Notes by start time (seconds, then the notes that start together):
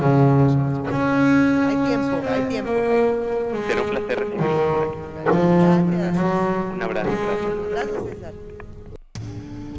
0.00 C#3
0.91 C#4
2.21 C4
2.65 A#3
3.53 G#3
4.39 D#3
5.30 F3
6.17 F#3
7.07 G#3